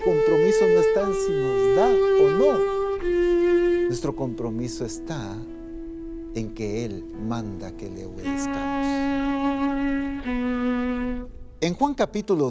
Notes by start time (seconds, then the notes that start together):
0.00 A4
1.00 G4
3.01 F4
3.99 E4
8.22 C#4
10.24 B3